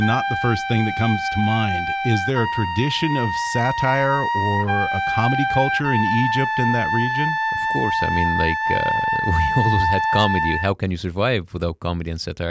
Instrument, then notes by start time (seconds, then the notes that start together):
trumpet
0.00 G5
2.34 A#5
4.67 G5
5.83 A5